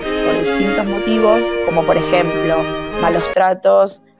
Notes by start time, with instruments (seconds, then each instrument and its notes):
0.00 cello C4, viola D#4, violin G#4 D#5
0.43 viola C#4, cello C#4, violin F5
0.63 viola D#4
0.83 cello A#3, viola F4, violin A#4 D5
1.68 cello D#3, viola G4, violin D#5
2.91 cello G#3, viola G#4, violin C5
3.16 cello A#3, violin C#5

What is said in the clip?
por distintos motivos, como por ejemplo malos tratos,